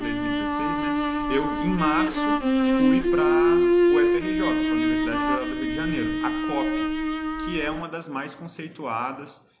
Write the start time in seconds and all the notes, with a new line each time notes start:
0.00 D4
1.78 D#4
2.14 D4
2.40 C4
3.03 F4
4.21 D#4
5.11 D4
5.40 D#4